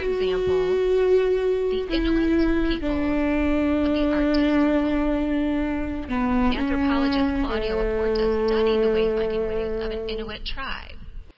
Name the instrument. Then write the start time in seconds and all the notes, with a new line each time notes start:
viola
0.00 F#4
1.88 E4
2.80 D4
6.09 B3
6.57 C#4
7.49 A3